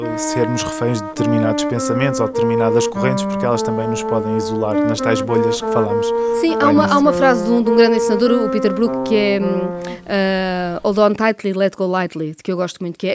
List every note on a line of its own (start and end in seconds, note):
0.00 1.16 D#4
1.16 1.74 D4
1.74 2.32 C4
2.32 2.91 A#3
2.93 3.51 G3
3.51 4.68 A3
4.70 4.97 D4
4.97 5.26 C4
5.27 5.56 A#3
5.60 5.87 A3
5.87 6.46 A#3
6.47 6.72 A3
6.72 7.02 G3
7.03 7.61 F3
7.63 8.22 A#3
8.22 8.81 C4
8.83 9.39 C3
9.39 9.98 F3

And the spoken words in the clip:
sermos reféns de determinados pensamentos ou determinadas correntes, porque elas também nos podem isolar nas tais bolhas que falamos. Sim, há uma, há uma frase de um, de um, grande ensinador, o Peter Brook, que é uh, Hold on tightly, let go lightly, que eu gosto muito, que é